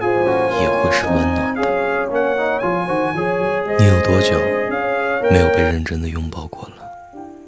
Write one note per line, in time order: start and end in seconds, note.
0.00 0.51 F4
0.00 0.26 G#4
0.00 0.55 C5
0.00 1.55 G#5
0.26 0.51 F#4
0.51 1.03 A#3
0.51 1.03 F4
0.51 1.02 C#5
1.02 1.59 C4
1.02 1.56 D#4
1.02 1.54 D#5
1.55 2.10 C#4
1.55 2.08 G#4
1.55 2.86 C#5
1.55 2.07 F5
2.10 2.62 A#3
2.10 2.36 C#4
2.10 2.59 F#5
2.36 2.62 D#4
2.59 2.88 F3
2.59 2.87 F4
2.59 3.63 G#5
2.86 3.14 D#3
2.86 3.13 F#4
2.86 3.12 C5
3.14 3.39 F3
3.14 5.21 G#4
3.14 3.67 C#5
3.39 3.64 F#3
3.64 4.68 G#3
3.64 4.71 C5
3.64 4.71 D#5
4.68 5.20 C#4
4.68 5.71 C#5
4.68 5.23 F5
5.20 5.71 A#3
5.20 5.71 A#4
5.20 5.71 G5